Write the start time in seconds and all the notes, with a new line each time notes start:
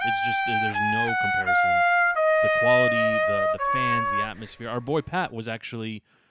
0.00 G5
0.73 G#5
1.07 F#5
1.45 F5
2.15 D#5
3.58 C#5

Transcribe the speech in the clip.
It's just uh, there's no comparison. The quality, the the fans, the atmosphere. Our boy Pat was actually